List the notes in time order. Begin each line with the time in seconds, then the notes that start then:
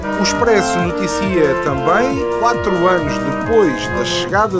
0.00 G3 D#4 A#4 D#5
0.25 D4
0.41 C4 C5 F5
0.47 A3
0.86 A#3 D4 A#4 D5
1.06 D#4
1.28 F3 F4 A4 C5
1.70 A3 C5 F5
2.14 A#3 A#4 D5
2.62 G#3
3.02 G3 D#4 D#5
3.43 G#3 G#4 C5
3.87 G3 F4
4.07 F3